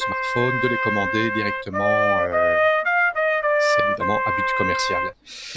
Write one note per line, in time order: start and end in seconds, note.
0.00 1.68 C5
1.72 2.30 D5
2.31 2.84 D#5
2.84 3.13 F5
3.15 3.42 D#5
3.42 3.99 D5
4.00 5.13 C5